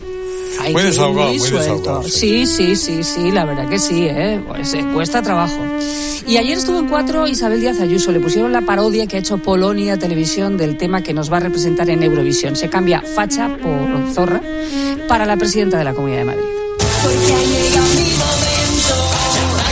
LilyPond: \new Staff \with { instrumentName = "viola" } { \time 4/4 \tempo 4 = 106 fis'1 | e'4 d'2. | cis'4 d'2 c'4~ | c'4 f'2. |
dis'1 | f'2 dis'8 f'8 dis'8 cis'8 | c'4 f'8 dis'8 cis'8 dis'8 f'8 fis'8 | gis'2 fis'4 f'4 | }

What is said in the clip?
Hay Muy que ir desahogado, muy desahogado, Sí, sí, sí, sí, la verdad que sí, ¿eh? Pues, eh, cuesta trabajo. Y ayer estuvo en cuatro Isabel Díaz Ayuso. Le pusieron la parodia que ha hecho Polonia Televisión del tema que nos va a representar en Eurovisión. Se cambia facha por zorra para la presidenta de la Comunidad de Madrid. Porque ha llegado mi momento.